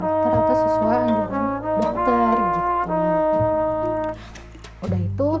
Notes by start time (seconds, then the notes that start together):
0.00 D#4
1.29 C#4
1.62 D#4
1.95 F4
2.87 D#4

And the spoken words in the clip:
dokter atau sesuai anjuran dokter gitu. Udah itu